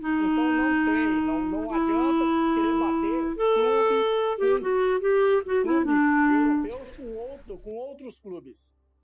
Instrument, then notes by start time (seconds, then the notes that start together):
clarinet
0.00 D#4
1.69 E4
3.36 A4
4.38 G4
4.60 F#4
5.00 G4
5.45 F#4
5.64 E4
5.84 D4